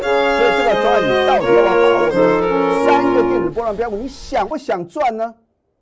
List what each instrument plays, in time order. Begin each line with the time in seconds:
0.00 bassoon C#3, saxophone G#4, clarinet C#5, violin F5
0.69 bassoon G#3, clarinet C5, violin D#5
1.03 saxophone F#4
1.39 bassoon A#3, saxophone F4, clarinet A#4, violin C#5
2.10 bassoon F3, saxophone D#4, clarinet A4, violin C5
2.41 saxophone C#4, violin A#4
2.80 bassoon A#2, clarinet F4